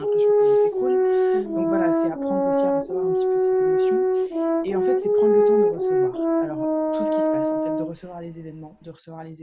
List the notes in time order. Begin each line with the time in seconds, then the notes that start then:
0.00 G#4
0.71 F#4
1.44 E4
2.13 C#4
2.88 F#4
4.30 E4
4.69 F#4
5.01 G#4
5.76 F#4
6.13 E4
6.47 D#4